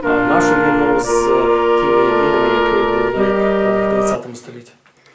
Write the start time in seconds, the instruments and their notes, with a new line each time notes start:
0.00 bassoon A#2, clarinet D4, oboe F4, flute A#4
1.03 bassoon A#3, clarinet F4, oboe A#4, flute D5
2.06 bassoon A3
3.13 bassoon G3, clarinet G4, flute D#5